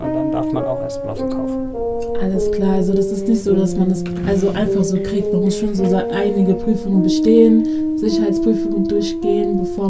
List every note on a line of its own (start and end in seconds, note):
0.02 0.57 D#4
0.57 1.14 C#4
1.17 1.73 C4
1.73 2.31 A#3
2.33 2.87 G#3
2.87 3.45 G3
3.47 4.63 F3
4.64 5.19 G3
5.19 5.76 G#3
5.77 6.93 A#3
6.93 8.07 D#4
8.07 9.22 E4
9.22 9.78 F4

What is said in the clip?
und dann darf man auch erst Waffen kaufen. Alles klar, also das ist nicht so, dass man es also einfach so kriegt. Man muss schon so einige Prüfungen bestehen, Sicherheitsprüfungen durchgehen, bevor